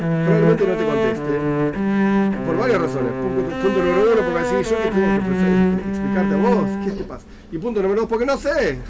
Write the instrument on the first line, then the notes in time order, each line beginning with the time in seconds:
cello
0.00 E3
0.60 A3
1.15 D3
1.75 G3
2.35 C3
3.50 C4
4.07 B3
4.64 A3
4.91 G3
5.20 F#3
5.81 G3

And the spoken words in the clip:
Probablemente no te conteste. Por varias razones. Punto, número uno, porque decir yo que tengo que eh, explicarte a vos, ¿qué te pasa? Y punto número dos, porque no sé.